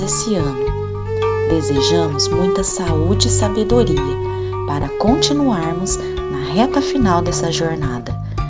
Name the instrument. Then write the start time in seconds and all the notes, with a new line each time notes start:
viola
0.01 G#4
1.06 A4
1.57 G#4
2.11 G4
2.67 F#4
4.84 G#4
5.40 F#4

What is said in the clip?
esse ano. Desejamos muita saúde e sabedoria para continuarmos na reta final dessa jornada.